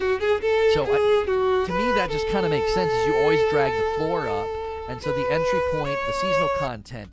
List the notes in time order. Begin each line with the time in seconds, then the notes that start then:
0.00 F#4
0.20 G#4
0.41 A4
0.85 G#4
1.27 F#4
1.68 B4
2.08 A4
5.02 B4
5.84 C#5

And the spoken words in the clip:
so I, to me, that just kind of makes sense. Is you always drag the floor up, And so the entry point, the seasonal content,